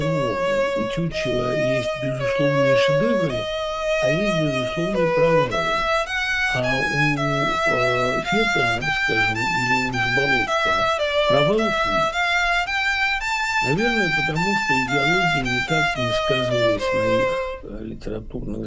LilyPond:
\new Staff \with { instrumentName = "violin" } { \time 4/4 \tempo 4 = 109 cis''2 dis''2 | cis''2 dis''2~ | dis''4 b'4 e''4 fis''4 | gis''4 e''2 f''4 |
g''4 a''4 g''4 e''4 | d''4 e''4 f''4 g''4 | a''4 g''4 a''4 f''4 | g''8 f''8 dis''4 d''8 c''4. | }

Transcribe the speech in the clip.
ровный. У Тютчева есть безусловные шедевры, а есть безусловные провалы. А у э, Фета, скажем, или у Заболоцкого провалов нет. Наверное, потому что идеология никак не сказывалась на их э, литературных